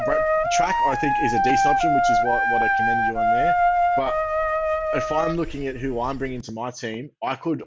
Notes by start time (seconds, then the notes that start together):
0.00 D#5
0.44 F5
0.68 A#5
0.90 G#5
1.35 G5
1.80 F5
2.24 G5
3.14 F5
4.03 D#5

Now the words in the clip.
track I think is a decent option, which is what what I commended you on there. But if I'm looking at who I'm bringing to my team, I could.